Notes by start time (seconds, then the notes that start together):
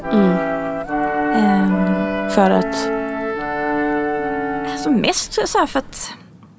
0.00 E3 C#4 G4 E5
0.83 D3 D4 F#4 F#5
1.68 G3 B4 E5
2.50 A3 C#4 A4
3.33 D3 D4 F#5
4.15 C#4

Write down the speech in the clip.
Mm. Um, för att? Alltså mest så här för att,